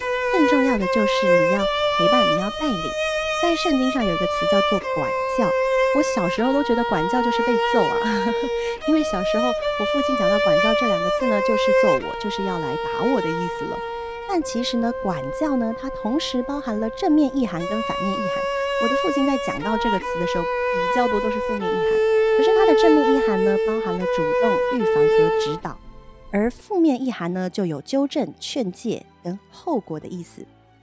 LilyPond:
\new Staff \with { instrumentName = "violin" } { \time 4/4 \tempo 4 = 75 b'4 c''4 d''4 dis''4~ | dis''4 d''4 c''2 | ais'2. dis''4 | d''2 c''4 ais'4~ |
ais'2 c''2~ | c''2 cis''2~ | cis''8 ais'8 b'2 a'4~ | a'2 b'4 a'4 | }